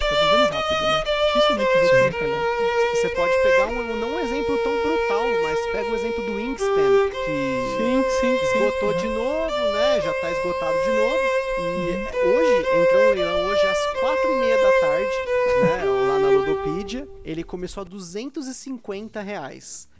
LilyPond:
\new Staff \with { instrumentName = "violin" } { \time 4/4 \tempo 4 = 114 d''4 dis''4 d''4 c''4 | ais'2 c''4 ais'4~ | ais'1~ | ais'8 g'4 c''2~ c''8~ |
c''2 d''4 c''4~ | c''2. b'4 | c''4 d''4. c''4.~ | c''4 b'4 g'2 | }